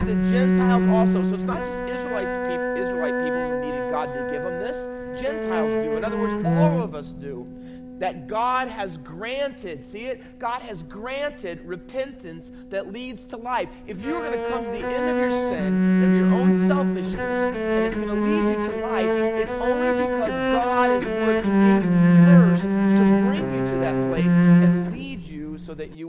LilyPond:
\new Staff \with { instrumentName = "cello" } { \time 4/4 \tempo 4 = 77 fis2 b2~ | b2~ b8. a4 gis16~ | gis16 e8 b2.~ b16~ | b1~ |
b2 ais4 b4 | fis2 b8 a8 gis4 | a4 b4 c'8 b8 a8 g8 | f4 g4 c4 f4 | }